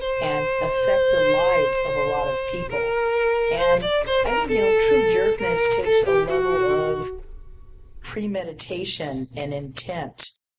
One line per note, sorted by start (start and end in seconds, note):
0.00 2.69 C5
2.69 3.57 A#4
3.57 3.80 C5
3.81 4.03 D5
4.06 4.25 C5
4.25 4.48 A#4
4.48 5.38 A4
5.38 5.82 A#4
5.85 6.05 A4
6.05 6.28 G4
6.29 7.18 F#4